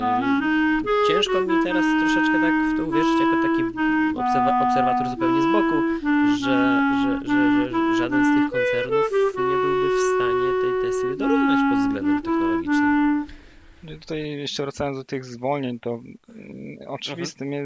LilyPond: \new Staff \with { instrumentName = "clarinet" } { \time 4/4 \tempo 4 = 145 b8 cis'8 dis'4 gis'4 fis'8 e'8 | dis'2. e'4~ | e'4 dis'4 b2~ | b8 e'2 d'4 cis'8~ |
cis'4. d'4 e'4 d'8~ | d'8 b'4 a'8 g'8 fis'4.~ | fis'2. cis'4~ | cis'4 d'8 e'4 d'4. | }